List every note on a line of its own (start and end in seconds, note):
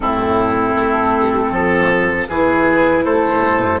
0.00 0.75 A2
0.00 2.28 C4
0.00 1.51 E4
0.00 2.26 A4
0.75 1.51 A3
1.51 2.27 F3
1.51 2.27 A4
2.28 3.04 E3
2.28 3.79 E4
2.28 3.04 G#4
2.28 3.04 B4
3.04 3.79 A3
3.04 3.79 A4
3.04 3.79 C5